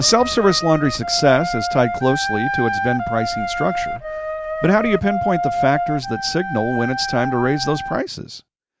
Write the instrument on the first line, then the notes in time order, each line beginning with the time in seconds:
flute
0.00 D#5
1.00 F5
2.00 G5
2.98 F5
4.00 D#5
5.01 F5
6.01 G5